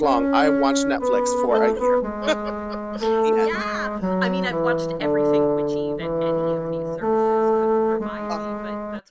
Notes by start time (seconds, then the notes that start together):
0.00 C#4
0.99 B3
1.47 A3
1.78 B3
2.01 G#3
3.00 A3
3.52 G#3
4.00 F#3
4.49 E3
4.99 D3
5.98 E3
7.00 A3
7.99 G#3